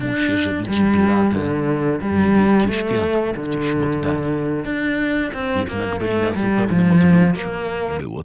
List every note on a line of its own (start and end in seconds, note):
0.00 0.64 D4
0.68 1.33 G3
1.33 2.00 D3
2.01 2.67 G3
2.67 3.34 A3
3.35 4.65 D3
4.65 5.31 D4
5.33 5.67 C4
5.68 6.00 A#3
6.00 6.33 A3
6.35 6.68 G3
6.70 7.35 F3
7.35 8.01 A#3